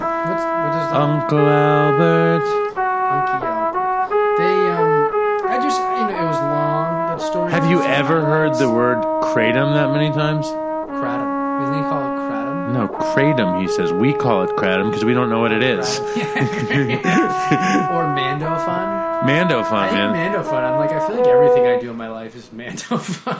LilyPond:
\new Staff \with { instrumentName = "trombone" } { \time 4/4 \tempo 4 = 88 e'2 gis'2 | fis'4 e'8 fis'8 gis'4 a'8 gis'8 | fis'4 e'4. dis'8 cis'4 | dis'1 |
cis'2. dis'4 | gis'1~ | gis'4 fis'2 e'4~ | e'2 dis'4 b4 | }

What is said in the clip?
What's what is that? Uncle Albert. Hunky Albert. They um. I just you know it was long that story. Have you So ever heard the word kratom that many times? Kratom? Isn't he called kratom? No, kratom. He says we call it kratom because we don't know what it is. Or Mando Fun. Mando I fun, think man. Mando Fun. I'm like I feel like everything I do in my life is Mando Fun.